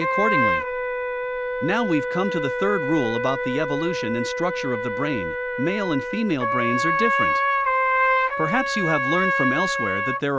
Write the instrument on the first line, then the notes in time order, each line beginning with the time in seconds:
trumpet
0.00 C5
0.63 B4
6.40 C#5
7.65 C5
8.29 C#5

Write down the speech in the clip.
accordingly. Now we've come to the third rule about the evolution and structure of the brain male and female brains are different. Perhaps you have learned from elsewhere that there